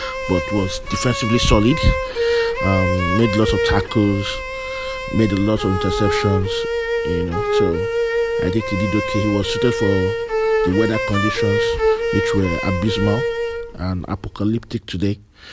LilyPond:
\new Staff \with { instrumentName = "viola" } { \time 4/4 \tempo 4 = 140 c''2 cis''2 | c''4 ais'4 c''4 cis''8 c''8 | ais'4 c''2.~ | c''4 gis'2 ais'4~ |
ais'4 gis'4 ais'2 | c''2 ais'2 | a'4 ais'8 c''8 d''8 ais'4 a'8 | ais'4 c''4 ais'2 | }